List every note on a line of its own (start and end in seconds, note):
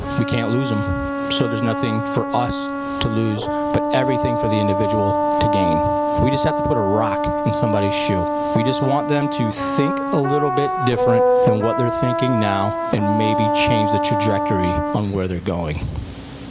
0.00 3.41 C#4
3.42 9.55 D4
9.55 10.23 C#4
10.23 10.91 F#4
10.94 11.59 B3
11.59 12.95 E4
12.96 15.01 D4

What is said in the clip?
we can't lose them. So there's nothing for us to lose, but everything for the individual to gain. We just have to put a rock in somebody's shoe. We just want them to think a little bit different than what they're thinking now and maybe change the trajectory on where they're going.